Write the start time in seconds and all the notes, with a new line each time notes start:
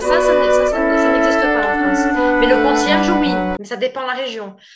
0.00 B3 F#4 B4 D5
0.70 C#4 E4 A4 E5
1.40 D4 F#5
1.79 C#4
2.14 B3 B4
2.48 A3
2.85 G3
3.25 F#3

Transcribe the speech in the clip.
Ça, ça, ça, n'existe pas en France. Mais le concierge, oui. Mais ça dépend de la région.